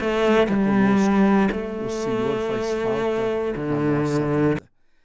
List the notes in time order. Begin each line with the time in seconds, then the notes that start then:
0.00 A3
0.47 G3
1.51 A3
3.55 D3